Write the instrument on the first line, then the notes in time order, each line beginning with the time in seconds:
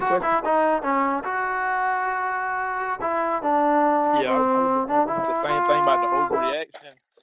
trombone
0.00 F#4
0.22 E4
0.44 D#4
0.82 C#4
1.24 F#4
3.01 E4
3.42 D4
4.25 C4
4.87 D4
5.07 E4
5.48 F4
6.32 E4